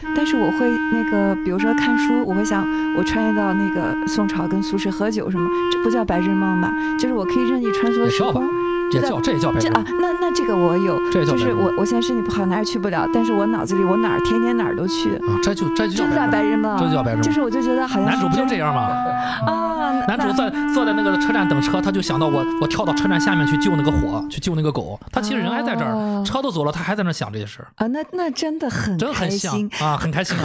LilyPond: \new Staff \with { instrumentName = "clarinet" } { \time 4/4 \tempo 4 = 79 dis'2 d'4 dis'4~ | dis'2. f'4 | dis'4. f'8 g'4 f'4 | e'4 f'2.~ |
f'4 e'4 f'4. e'8 | f'8 e'8 d'4 c'8 d'8 e'8 c'8~ | c'8 b4 a8 b8 c'8 d'4~ | d'4 e'4 d'2 | }